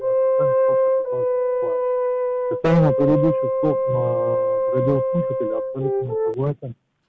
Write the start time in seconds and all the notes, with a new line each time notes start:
0.00 C5
1.04 B4
2.66 C5
5.79 G4
6.08 A4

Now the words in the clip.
моя специальность просто оказалась не. Касаемо предыдущих слов на радиослушателя, абсолютно не согласен.